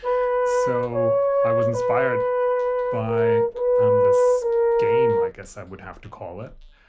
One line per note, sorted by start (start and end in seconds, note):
0.02 0.91 B4
0.92 1.73 C#5
1.73 3.05 B4
3.06 3.51 A#4
3.54 4.41 B4
4.41 5.29 A#4